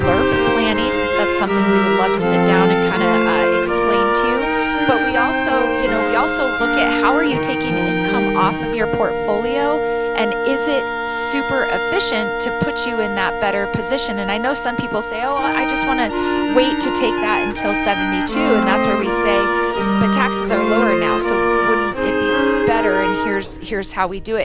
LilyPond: <<
  \new Staff \with { instrumentName = "oboe" } { \time 4/4 \tempo 4 = 82 c''4 f''4 e''4 f''4~ | f''4 d''4 g''2 | f''2 g''2 | f''1~ |
f''1~ | f''4 g''4 ais''4. gis''8 | g''4 f''8 dis''8 d''4 dis''4 | f''8 dis''8 d''4 c''4 ais'4 | }
  \new Staff \with { instrumentName = "violin" } { \time 4/4 g'4 c''4 ais'4 a'4 | c''4 ais'2 c''4~ | c''4 ais'2.~ | ais'1~ |
ais'1~ | ais'1~ | ais'4 c''4 ais'2 | c''4 ais'4 gis'2 | }
  \new Staff \with { instrumentName = "clarinet" } { \time 4/4 dis'4. f'8 g'4 c'4 | f'2 dis'2~ | dis'4 d'4 dis'2 | d'1~ |
d'1~ | d'4 dis'4 f'8 dis'8 f'4 | dis'8 d'8 c'4 f'4 g'4 | f'2 dis'2 | }
  \new Staff \with { instrumentName = "double bass" } { \time 4/4 c'8 ais8 gis4 g4 f4 | a4 ais4 dis'8 d'8 c'8 ais8 | gis4 ais4 dis8 f8 g8 dis8 | ais1~ |
ais1~ | ais4 dis'4 d'2 | dis'4 a4 ais4 g4 | a4 ais4 c'8 cis'8 dis'4 | }
>>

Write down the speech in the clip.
LIRP planning. That's something we would love to sit down and kind of uh, explain to you. But we also, you know, we also look at how are you taking income off of your portfolio and is it super efficient to put you in that better position. And I know some people say, oh, I just want to wait to take that until 72. And that's where we say, but taxes are lower now. So wouldn't it be better and here's here's how we do it.